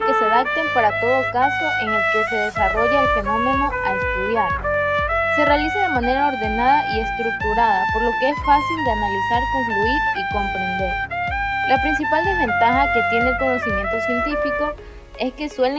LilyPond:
\new Staff \with { instrumentName = "trumpet" } { \time 4/4 \tempo 4 = 130 a'4 d''4 e''4 fis''4 | e''4 fis''8 e''8 d''4 cis''4 | b'4. cis''8 d''4 e''4 | fis''4 g''2. |
a''2 b''16 c'''8. ais''4~ | ais''4 a''4 g''2 | f''8 g''4. a''4 f''4~ | f''4 e''8 d''8 e''4 d''4 | }